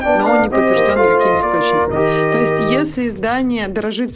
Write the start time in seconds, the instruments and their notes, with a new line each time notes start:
0.00 trombone D4, horn D5, trumpet G5
0.06 tuba B3
0.25 trumpet F5
0.50 tuba C4, trombone G4, horn C5, trumpet D#5
0.74 tuba A#3
0.95 tuba A3, trombone F4, trumpet F5
1.19 trumpet D#5
1.42 tuba A#3, horn A#4, trumpet D5
1.89 tuba D#3, trombone G4, trumpet D#5